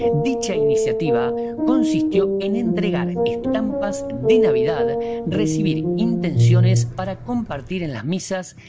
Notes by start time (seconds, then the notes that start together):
0.00 A#3
0.52 A3
1.05 A#3
1.57 D#4
2.12 G3
2.64 F3
3.15 A#3
3.44 C4
3.69 C#4
4.23 A3
4.76 A#3
5.31 D#3
5.83 F3
6.34 A#2